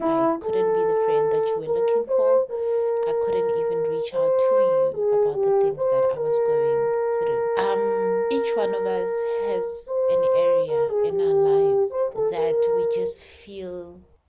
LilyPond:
\new Staff \with { instrumentName = "horn" } { \time 4/4 \tempo 4 = 146 e'4 a'2. | ais'4 c''4 ais'2~ | ais'2 c''2 | gis'4 g'4 c''4 ais'4~ |
ais'1~ | ais'1 | c''2 ais'8 gis'8 g'4~ | g'4 c''8 a'8 ais'2 | }